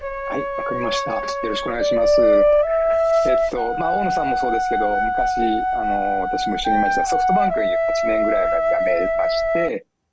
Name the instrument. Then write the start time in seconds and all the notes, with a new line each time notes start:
flute
0.00 C#5
1.77 D5
2.62 E5
3.54 F#5
6.63 G5
7.06 F#5
7.49 E5